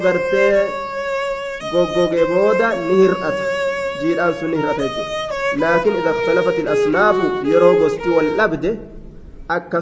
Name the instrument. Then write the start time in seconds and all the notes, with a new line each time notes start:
violin
0.00 C5
0.54 C#5
1.60 D#5
2.16 C5
2.69 C#5
4.54 A#4
4.79 D#5
5.30 C#5
5.59 B4
5.85 A#4
6.66 G#4
6.93 F#4
7.44 G#4
7.98 A#4